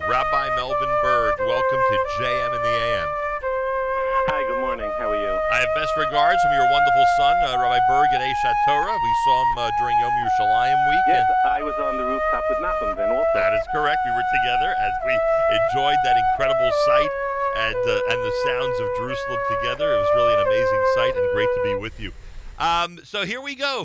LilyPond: \new Staff \with { instrumentName = "flute" } { \time 4/4 \tempo 4 = 88 dis''4 d''4 c''4 d''4~ | d''4 c''2 dis''4~ | dis''4 f''2 fis''4 | gis''4 ais''4 gis''4 fis''4~ |
fis''4 dis''2 e''4 | fis''2 e''4 fis''4 | e''8 d''8 cis''4 b'2 | cis''4 d''4 c''4 b'4 | }